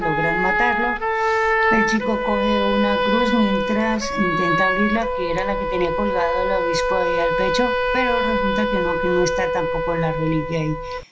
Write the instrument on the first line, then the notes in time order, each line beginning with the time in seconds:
oboe
0.00 G#4
1.00 A4
1.99 B4
4.00 C#5
5.00 B4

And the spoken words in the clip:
logran matarlo. El chico coge una cruz mientras intenta abrirla, que era la que tenía colgado el obispo ahí al pecho, pero resulta que no, que no está tampoco la reliquia ahí.